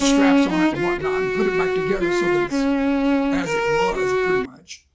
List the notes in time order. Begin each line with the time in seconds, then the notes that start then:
0.00 C#4
0.49 D#4
0.74 F4
1.01 F#4
2.00 F4
2.50 C#4
3.45 A#4
3.94 F#4